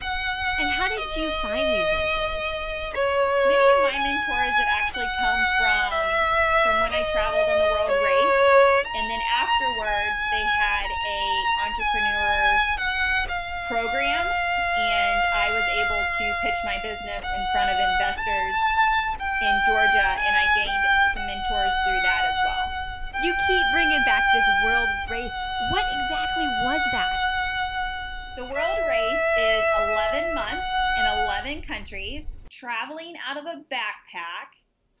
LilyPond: \new Staff \with { instrumentName = "violin" } { \time 4/4 \tempo 4 = 61 fis''4 dis''2 cis''4 | gis''4 fis''4 e''4 dis''4 | cis''4 ais''4 gis''4 ais''4 | gis''4 fis''8 f''2~ f''8~ |
f''4. fis''4 a''4 g''8~ | g''8 gis''8 g''8 fis''2 g''8~ | g''4. fis''2~ fis''8~ | fis''4 e''2 fis''4 | }